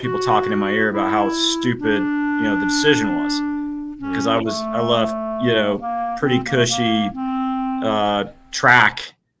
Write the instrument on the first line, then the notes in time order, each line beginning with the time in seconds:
clarinet
0.00 F#4
0.89 E4
1.77 D4
3.98 C#4
4.43 A3
5.79 A#3
6.20 C4
6.45 A#3
6.54 A3
6.68 A#3
7.12 C4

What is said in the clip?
people talking in my ear about how stupid you know the decision was because mm-hmm. I was I left you know pretty cushy uh, track